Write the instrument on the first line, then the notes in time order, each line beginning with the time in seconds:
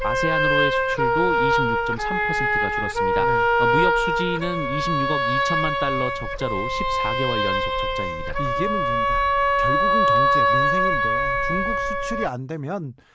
oboe
0.00 C5
0.97 A#4
1.98 G#4
2.95 A#4
4.39 C#5
6.39 C5
8.33 C#5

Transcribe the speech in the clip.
아세안으로의 수출도 26.3%가 줄었습니다. 네. 어, 무역 수지는 26억 2천만 달러 적자로 14개월 연속 적자입니다. 이게 문제입니다. 결국은 경제, 민생인데 중국 수출이 안 되면